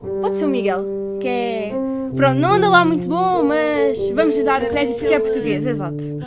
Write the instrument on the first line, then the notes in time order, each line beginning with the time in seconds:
tuba
0.02 G3
1.69 C4
2.10 C3
2.48 F3
3.33 A#3
3.74 A3
3.97 G3
4.15 A3
4.59 A#3
5.01 A3
5.41 D3